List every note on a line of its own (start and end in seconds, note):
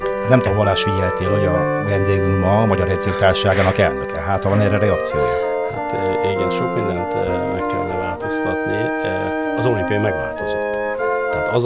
0.00 0.60 G3
0.00 0.61 G4
0.00 0.61 B4
0.00 4.47 D5
0.60 1.22 F#3
0.60 0.92 A4
0.60 1.21 A4
0.95 1.24 B4
1.21 1.88 D3
1.21 1.52 G4
1.21 1.82 C5
1.54 1.85 F#4
1.82 5.10 G4
1.82 4.45 B4
1.88 4.51 G3
4.49 4.81 C4
4.49 5.73 C5
4.49 5.09 D#5
4.81 5.11 A#3
5.09 5.74 A3
5.09 5.41 F4
5.09 8.18 F5
5.41 5.72 D#4
5.73 6.34 A#3
5.73 6.34 D4
5.73 6.65 A#4
6.34 6.96 F3
6.34 6.94 C4
6.66 6.97 A4
6.94 7.26 A#3
6.94 7.25 D4
6.94 9.74 A#4
7.26 7.56 C4
7.26 7.57 D#4
7.57 7.88 D4
7.57 7.87 F4
7.87 8.21 A#3
7.87 8.18 D4
8.20 10.99 D#4
8.20 9.45 D#4
8.20 10.35 G5
9.45 9.76 D4
9.74 10.07 C4
9.74 10.03 D#5
10.03 10.36 A#3
10.03 10.34 C#5
10.35 10.97 G#3
10.35 11.56 C5
10.35 10.97 G#5
10.97 11.56 A3
10.97 11.29 F4
10.97 11.56 F5
11.29 11.56 D#4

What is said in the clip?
Hát nem tudom, Balázs figyeltél, hogy a vendégünk ma a Magyar Edzők Társaságának elnöke. Hát, ha van erre reakciója? Hát igen, sok mindent meg kellene változtatni. Az olimpia megváltozott. Tehát az